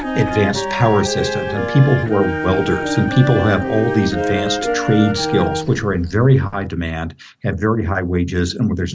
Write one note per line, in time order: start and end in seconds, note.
0.00 0.53 C4
0.00 0.28 D#4
0.00 0.53 D#5
0.00 0.51 G#5
0.29 0.54 F4
0.53 1.04 G3
0.53 1.55 G4
0.53 1.03 C#5
0.53 1.04 A#5
1.03 1.54 G#3
1.03 1.53 C5
1.03 2.07 G#5
1.53 2.03 A#3
1.53 2.06 F4
1.53 2.05 D5
2.03 2.55 D#3
2.03 3.08 D#4
2.03 3.09 A#4
2.10 4.10 G5
2.56 2.82 D#4
2.82 3.08 D4
3.08 3.34 C4
3.08 3.58 D4
3.08 3.60 D5
3.34 3.58 B3
3.58 3.84 C4
3.58 4.61 D#4
3.58 4.12 G4
3.84 4.09 A#3
4.10 4.63 G#3
4.10 4.63 C5
4.10 5.13 F5
4.63 5.15 A#3
4.63 5.15 D4
4.63 5.66 A#4
5.15 5.66 D#3
5.15 5.66 A#3
5.15 5.67 G5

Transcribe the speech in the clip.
advanced power systems and people who are welders and people who have all these advanced trade skills which are in very high demand have very high wages and where there's